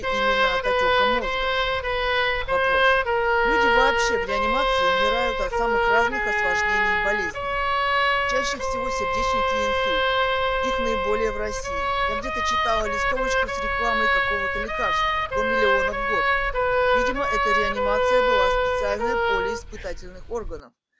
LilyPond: \new Staff \with { instrumentName = "oboe" } { \time 4/4 \tempo 4 = 98 c''4 b'4 c''4 b'4 | c''4 ais'2 c''4~ | c''4 ais'4 gis'2 | cis''2 c''2~ |
c''2. cis''4 | dis''4 cis''8 c''8 cis''2 | dis''4 c''4 cis''4 b'4 | cis''4 b'2 ais'4 | }